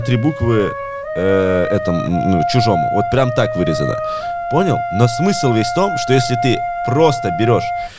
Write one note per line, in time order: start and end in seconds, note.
0.00 1.03 C#5
1.03 2.08 D#5
2.10 3.15 F5
3.15 4.20 D#5
4.20 7.89 F5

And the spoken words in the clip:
три буквы э, этому, ну, чужому. Вот прям так вырезано. Понял? Но смысл весь в том, что если ты просто берешь